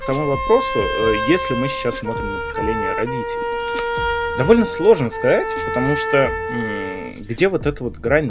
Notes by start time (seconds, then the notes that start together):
0.00 C5
2.04 A#4
2.54 A4
3.05 A#4
5.10 A4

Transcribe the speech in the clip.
к тому вопросу, э, если мы сейчас смотрим на поколение родителей, довольно сложно сказать, потому что где вот эта вот грань